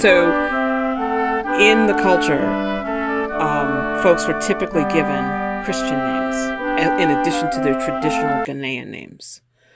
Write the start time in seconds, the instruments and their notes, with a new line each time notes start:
0.00 bassoon B3, clarinet D4, oboe G4, flute D5
0.48 clarinet C4, bassoon C4, flute E5
0.95 bassoon A3, oboe A4, flute F#5
1.43 bassoon B3, clarinet D4, oboe G4, flute G5
1.88 bassoon A3, oboe F#4, flute F#5
2.37 bassoon G3, oboe B4, flute E5
2.80 bassoon A3, clarinet C#4, oboe A4
3.07 flute D5
3.28 bassoon D3, clarinet A3, oboe F#4
4.70 bassoon G3, clarinet B3, oboe G4
5.63 bassoon C4, clarinet C4, flute E5
6.56 bassoon B3, clarinet D4
6.62 flute G5
7.32 flute F5
7.50 clarinet C4, bassoon C4, flute E5
8.00 bassoon A3, oboe A4, flute F5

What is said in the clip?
So, in the culture, um, folks were typically given Christian names in addition to their traditional Ghanaian names.